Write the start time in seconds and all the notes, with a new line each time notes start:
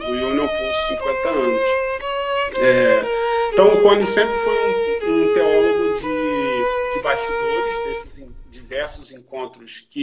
0.00 D#5
1.00 C5
2.00 C#5
2.52 C5
3.02 A#4
3.51 G#4
4.00 A#4
5.00 G#4
6.02 B4
7.03 A#4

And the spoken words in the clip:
do, do Union por 50 anos. É, então, o Cone sempre foi um, um teólogo de, de bastidores desses diversos encontros que